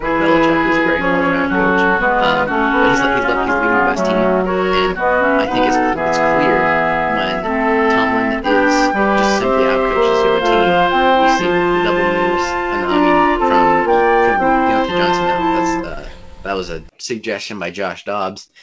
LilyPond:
<<
  \new Staff \with { instrumentName = "flute" } { \time 4/4 \tempo 4 = 121 b'2 cis''4 a'4 | b'4 a'4 gis'8 fis'8 gis'4 | fis'4 cis''4 dis''8 e''8 fis''4 | e''1~ |
e''4 g''2 e''4~ | e''4 f''4 g''4 a''4~ | a''2 ais''4 a''4 | g''2 a''2 | }
  \new Staff \with { instrumentName = "oboe" } { \time 4/4 gis'2. fis'4~ | fis'8 f'8 fis'4. f'16 dis'16 f'4 | cis'4 ais'4 fis'4 b'8 a'8 | gis'2. a'4~ |
a'4 g'4 b'4 c''4~ | c''1~ | c''2 d''4 a'4 | d''4 c''2. | }
  \new Staff \with { instrumentName = "clarinet" } { \time 4/4 e'2 cis'2 | b4 cis'2~ cis'8 b8 | a4 fis'4 b8 cis'8 dis'4 | b2. c'4~ |
c'4 d'4 g'2~ | g'4 f'4. e'8 f'4~ | f'1~ | f'4 e'4 f'4 e'4 | }
  \new Staff \with { instrumentName = "bassoon" } { \time 4/4 e2 f4 fis4 | gis4 a8 b8 cis'4 cis4 | fis2 b4 b,4 | e2. a4~ |
a4 b4 g4 c'4 | ais4 a8 f8 c'4 f4~ | f4 f'4 d'4 c'4 | ais4 c'4 f2 | }
>>